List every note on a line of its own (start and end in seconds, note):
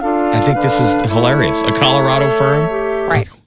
0.00 0.54 D4
0.00 0.54 F4
0.00 0.54 A4
0.00 1.07 F5
0.54 1.08 D3
0.54 1.06 D4
0.54 1.07 B4
1.06 3.22 A3
1.06 2.13 E4
1.06 3.22 C#5
1.06 3.22 E5
2.14 2.68 A4
2.70 3.23 G4